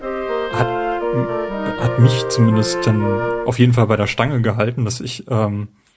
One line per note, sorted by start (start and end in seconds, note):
0.00 0.25 C4
0.00 0.50 G4
0.00 1.00 C5
0.00 0.50 D#5
0.27 0.50 A#3
0.50 0.99 A3
0.50 1.49 F4
0.50 1.00 F5
0.99 1.24 A#3
0.99 2.50 A#4
0.99 1.50 D5
1.27 1.47 A3
1.47 1.72 G3
1.47 1.76 D#4
1.47 1.75 D#5
1.76 1.99 F3
1.76 1.97 F4
1.76 2.00 D5
1.97 2.48 D#3
1.97 2.46 G4
1.97 2.99 C5
2.48 2.97 F3
2.48 3.49 F4
2.48 2.98 A4
2.98 3.51 A#3
2.98 3.47 A#4
2.98 3.49 D5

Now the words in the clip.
hat hat mich zumindest dann auf jeden Fall bei der Stange gehalten, dass ich ähm,